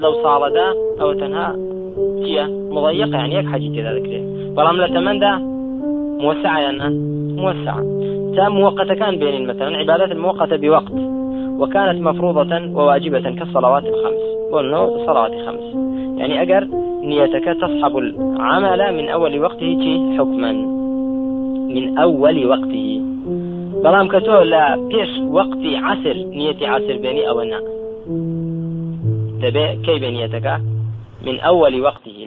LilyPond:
\new Staff \with { instrumentName = "tuba" } { \time 4/4 \tempo 4 = 62 ais8 a8 g8 fis8 g4 d4 | g4 c'4 d'4 d4 | g2.~ g16 c'8.~ | c'16 f2 a4 ais8.~ |
ais16 c'4 f'8 e'8 d'8 c'8 ais8.~ | ais16 c'2.~ c'8. | f8 g8 a8 b8 c'4 fis8 gis8 | a4 e4 a,2 | }